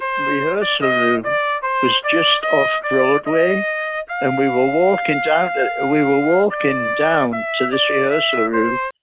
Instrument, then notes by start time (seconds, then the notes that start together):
trumpet
0.00 C5
0.60 D5
0.80 D#5
1.23 D5
1.62 C5
2.03 D5
2.41 D#5
2.82 D5
3.25 D#5
4.08 F5
6.49 D5
7.31 E5
7.71 D5
8.09 E5
8.52 C5